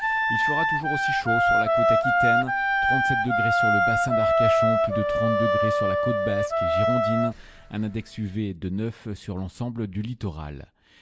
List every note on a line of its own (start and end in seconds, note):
0.00 0.81 A5
0.82 1.22 G5
1.25 1.64 F5
1.64 2.02 E5
2.02 2.43 F5
2.46 3.27 G5
3.27 4.08 F5
4.08 4.89 E5
4.89 6.49 D5
6.49 7.30 E5